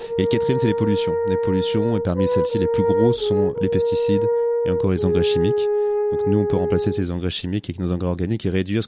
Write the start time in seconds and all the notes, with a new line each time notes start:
0.00 A#4
2.14 B4
2.49 A#4
3.17 G#4
3.54 A#4
4.94 G#4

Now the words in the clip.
Et le quatrième, c'est les pollutions. Les pollutions, et parmi celles-ci, les plus grosses sont les pesticides et encore les engrais chimiques. Donc nous, on peut remplacer ces engrais chimiques avec nos engrais organiques et réduire ce